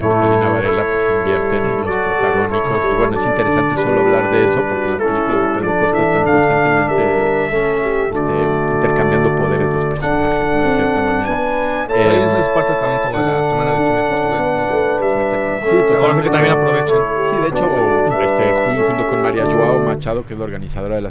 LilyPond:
<<
  \new Staff \with { instrumentName = "trumpet" } { \time 4/4 \tempo 4 = 96 cis''2. d''4 | cis''4 d''4 b'2 | a'4 d''8 e''8 f''4 e''4~ | e''4 d''2. |
fis''2 gis''4 a''4~ | a''4 fis''2. | e''2 d''4 cis''4 | d''4 e''2 d''4 | }
  \new Staff \with { instrumentName = "horn" } { \time 4/4 e'4 a'2.~ | a'2 g'4. fis'8 | e'4 a'2 ais'4 | a'8 g'8 fis'2. |
a'2 b'4 cis''4~ | cis''4 a'2 b'4~ | b'4 a'2~ a'8 g'8 | fis'4 b'4 a'8 g'8 fis'4 | }
  \new Staff \with { instrumentName = "trombone" } { \time 4/4 a4 e'2 fis'4 | e'4 d'2. | cis'4 d'2. | cis'4 a2. |
d'2. e'4~ | e'4 d'2.~ | d'4 cis'4 fis'4 e'4 | d'2 cis'4 a4 | }
  \new Staff \with { instrumentName = "tuba" } { \time 4/4 a,4 a4 g4 fis8 g8 | a8 g8 fis8 d8 g2 | a8 g8 f8 e8 d4 g4 | a4 d2. |
d'4 c'4 b4 a4~ | a4 d4 d'8 cis'8 b8 a8 | g4 a4 d4 a4 | b8 a8 g4 a4 d4 | }
>>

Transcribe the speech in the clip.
en Vitalina Varela pues se invierten Mm. los protagónicos y bueno, es interesante solo hablar de eso porque en las películas de Pedro Costa están constantemente este, intercambiando poderes los personajes, ¿no? De cierta manera. Em, eso es parte también como de la semana de cine portugués, ¿no? De, de Cineteca, ¿no? Sí, totalmente. que también aprovechen. Sí, de hecho, este, ju- junto con María Joao Machado, que es la organizadora de la